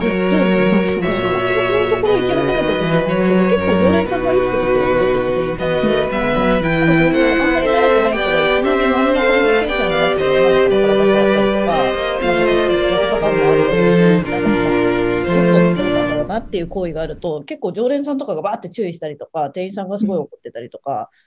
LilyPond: <<
  \new Staff \with { instrumentName = "violin" } { \time 4/4 \tempo 4 = 118 cis''2 e''2 | dis''2 cis''2 | b'2. dis''4 | e''4 g''4 fis''4 e''4 |
g''4 e''4 f''4 g''8 f''8 | dis''4 d''2 dis''4 | f''8 dis''8 d''4 c''2 | ais'2 c''4 d''4 | }
  \new Staff \with { instrumentName = "violin" } { \time 4/4 ais'2 cis''2 | b'2. ais'4 | fis'2. b'4~ | b'2 c''2 |
d''4 c''2 d''4 | c''4 b'2 c''4~ | c''4. ais'4. a'4 | f'1 | }
  \new Staff \with { instrumentName = "viola" } { \time 4/4 fis'1~ | fis'2.~ fis'8 e'8 | dis'2. fis'4 | b4 e'2 a'4 |
g'2 a'4 g'4~ | g'1 | f'4. g'16 gis'16 g'4 f'8 dis'8 | d'2 a4 d'4 | }
  \new Staff \with { instrumentName = "cello" } { \time 4/4 fis2 ais,2 | b,8 cis8 dis8 e8 fis4 fis,4 | b,2. b8 a8 | g16 gis16 fis8 e4 a8 b8 c'4 |
b4 c'4. a8 b4 | c'4 g2 c'8 ais8 | a4 ais4 dis4 f4 | ais,2 f4 ais,4 | }
>>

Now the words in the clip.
うううそうですね。そうそうそう私もそういうところ行き始めた時のお店が結構常連さんがいい人たちが揃ってて、店員さんも常連さんも。あとそういうあんまり慣れてない人がいきなり何のコミュニケーションもなしに女の子の体触ったりとか、まあその逆パターンもあるだろうし、なんかうんまあ、ちょっとどうだろうなっていう行為があると、結構常連さんとかがバーって注意したりとか、店員さんがすごい怒ってたりとか、